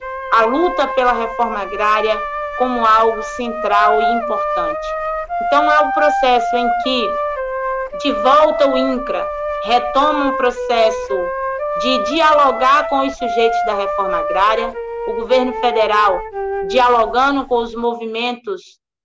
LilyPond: \new Staff \with { instrumentName = "flute" } { \time 4/4 \tempo 4 = 114 c''2. d''4~ | d''2~ d''8 dis''8 f''4 | d''4 dis''4 f''4 g''4 | f''4 d''4 c''4 d''4 |
e''4 d''2 c''4 | b'4 c''4 d''4 e''4~ | e''4 f''4 d''4. c''8 | ais'4 a'2 g'4 | }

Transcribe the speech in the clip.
a luta pela reforma agrária como algo central e importante. Então, é um processo em que, de volta, o INCRA retoma um processo de dialogar com os sujeitos da reforma agrária, o governo federal dialogando com os movimentos,